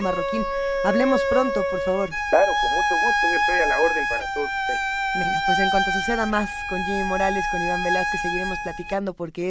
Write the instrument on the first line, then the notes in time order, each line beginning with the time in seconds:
violin
0.00 C#5
2.11 G#5
4.21 G5
6.32 G#5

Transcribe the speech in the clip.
Marroquín. Hablemos pronto, por favor. Claro, con mucho gusto. Yo estoy a la orden para todos ustedes. Venga, pues en cuanto suceda más con Jimmy Morales, con Iván Velázquez, seguiremos platicando porque